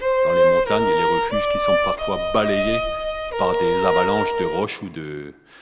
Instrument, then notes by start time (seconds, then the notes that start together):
violin
0.00 C5
0.65 A#4
1.30 D5
1.98 D#5
3.31 A#4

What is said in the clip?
dans les montagnes et les refuges qui sont parfois balayés par des avalanches de roches ou de,